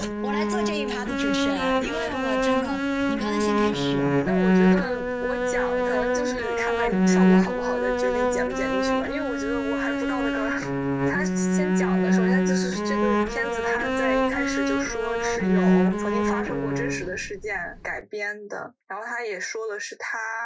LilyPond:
\new Staff \with { instrumentName = "cello" } { \time 4/4 \tempo 4 = 113 gis2 cis'4 c'8 ais8 | c'4 cis'4 gis4 cis4 | fis4 b2. | ais4 fis4 b2 |
c'4 cis'2. | cis4 fis2. | gis4 ais4 c'4 cis'4 | ais4 fis4 gis4 cis4 | }